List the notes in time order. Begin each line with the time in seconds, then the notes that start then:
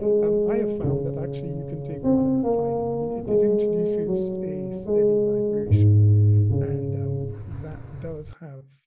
0.00 G#3
0.83 C#3
2.03 C4
2.43 A#3
3.27 G#3
4.06 F#3
4.85 G#3
5.69 G#2
6.50 C#3